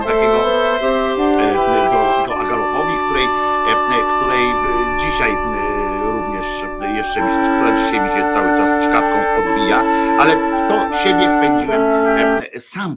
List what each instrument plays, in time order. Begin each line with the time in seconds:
0.00 bassoon A3, clarinet A4, oboe C5, flute E5
0.41 bassoon B3
0.80 bassoon C4, clarinet G4
1.15 bassoon D4, flute F#5
1.52 bassoon E4, oboe B4, flute G5
1.91 oboe C5
2.27 bassoon D4, clarinet F#4, oboe D5, flute A5
6.79 flute G5
7.16 bassoon C#4, clarinet E4, oboe A4
7.89 clarinet D4, bassoon D4, flute F#5
8.99 flute G5
9.43 bassoon C#4, clarinet E4, flute A5
10.51 flute G5
10.88 bassoon D4, clarinet D4, flute F#5
11.65 bassoon A3, clarinet C#4, flute E5
12.03 oboe G4